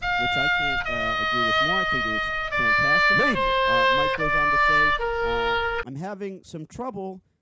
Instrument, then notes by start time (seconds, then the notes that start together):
oboe
0.01 F5
0.84 D#5
2.51 D5
3.34 C5
4.18 D5
4.98 A#4